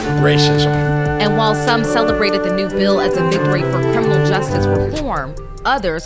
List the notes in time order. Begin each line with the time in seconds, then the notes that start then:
0.00 D3 D4 A4 F#5
1.81 F#3 D5
2.70 G3 G4 B4
2.92 B3
3.13 E3 C4 C5
3.35 D3 D4 F#4
3.57 C3 E4 G4 B4
3.80 A4
4.03 D3 D4
4.25 F#4
4.37 C4
4.46 G2 B3 D4 G4